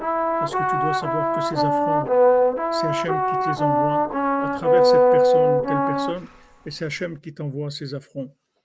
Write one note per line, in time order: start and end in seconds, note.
0.00 0.51 E4
0.52 1.03 F#4
1.03 1.54 E4
1.54 2.05 D4
2.07 2.56 B3
2.56 3.07 E4
3.07 3.58 F#4
3.58 4.09 D4
4.12 4.61 C#4
4.61 5.63 B3
5.63 6.14 C#4